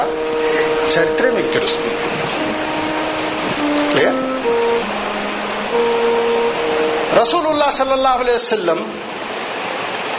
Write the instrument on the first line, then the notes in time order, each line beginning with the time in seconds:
bassoon
0.00 D#3
2.34 D#4
3.56 D4
3.99 C4
4.42 A#3
4.81 G#3
5.70 A#3
6.53 D#3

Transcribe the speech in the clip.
చరిత్ర మీకు తెలుస్తుంది. క్లియర్ రసూలుల్లా సల్లల్లాహు అలైవల్లం